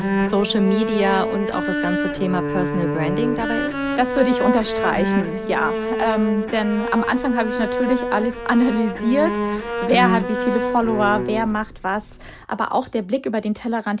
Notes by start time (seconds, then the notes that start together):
0.00 G3
0.30 A3
1.53 D4
2.16 D3
3.41 D4
3.71 C#4
4.00 B3
4.63 A3
4.95 G3
5.24 A3
6.51 A#3
7.12 B3
8.33 A#3
8.98 G#3
9.60 A#3
9.91 F#3
10.20 B3
10.83 B2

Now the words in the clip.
Social Media und auch das ganze Thema Personal Branding dabei ist? Das würde ich unterstreichen, ja. Ähm, denn am Anfang habe ich natürlich alles analysiert, wer hat wie viele Follower, wer macht was, aber auch der Blick über den Tellerrand